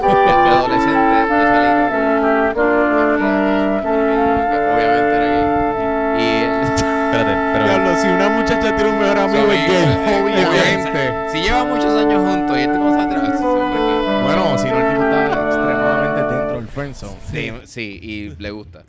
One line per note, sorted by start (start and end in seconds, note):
0.00 0.64 B3
0.00 0.31 G4
0.00 0.63 D5
0.00 0.61 G5
0.31 0.62 F4
0.61 1.28 C#4
0.61 1.28 E4
0.61 2.21 A4
0.61 0.93 A5
0.94 1.26 G5
1.28 1.88 D4
1.28 1.90 D4
1.28 1.90 F5
1.88 2.53 A3
1.88 2.52 C#4
1.88 2.53 E5
2.21 2.53 G4
2.53 2.85 A#3
2.53 3.81 D4
2.53 3.18 F4
2.53 3.19 D5
2.88 3.19 A3
3.18 3.83 G3
3.18 3.82 A#4
3.18 4.15 E5
3.81 4.47 A3
3.81 4.45 C#4
3.81 13.40 A4
4.15 5.72 F5
4.46 5.75 D3
4.46 5.73 D4
5.72 11.49 A3
5.72 11.48 C#4
5.72 11.46 E5
11.48 12.77 D3
11.48 14.68 D4
11.48 14.01 F#5
12.77 13.07 D4
13.07 13.39 C#4
13.40 13.71 B3
13.40 14.67 B4
13.71 14.03 A3
14.01 14.68 G3
14.01 15.29 E5
14.67 15.32 A3
14.67 15.30 C#4
14.67 14.99 A4
14.99 15.30 G4
15.30 16.60 D3
15.30 16.57 A3
15.30 16.57 F#4
15.30 16.60 D5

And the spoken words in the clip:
de, de adolescente, yo salí con, con mi amiga y su mejor amigo, que obviamente era gay. Y él... Espérate, pero... Diablo, si una muchacha tiene un mejor amigo es gay. eh, obviamente. Si lleva muchos años juntos y el tipo no se va a tirar, ese, hombre es gay. Bueno, si no, el tipo está extremadamente dentro del friend zone. Sí, sí, y le gusta.